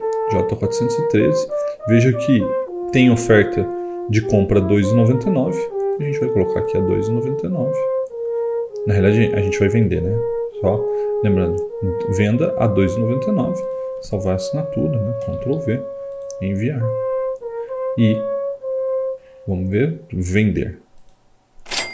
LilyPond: \new Staff \with { instrumentName = "horn" } { \time 4/4 \tempo 4 = 100 a'4 ais'4 c''8 d''8 dis''8 d''8 | c''8 f'2~ f'8 g'8 e'8 | c''8 ais'16 a'16 ais'8 g'8 a'2~ | a'8 c''4 ais'4 gis'4.~ |
gis'8 ais'4 gis'2 ais'8~ | ais'8 c''2. cis''8~ | cis''1 | c''4 ais'8 c''8 cis''4 c''4 | }